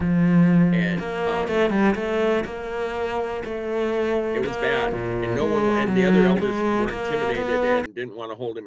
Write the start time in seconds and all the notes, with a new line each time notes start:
0.00 F3
0.99 A#3
1.48 A3
1.70 G3
1.95 A3
2.44 A#3
3.44 A3
4.46 A#3
4.92 A#2
5.39 G#3
5.87 F#3
6.39 G#3
6.89 A#3
7.35 B3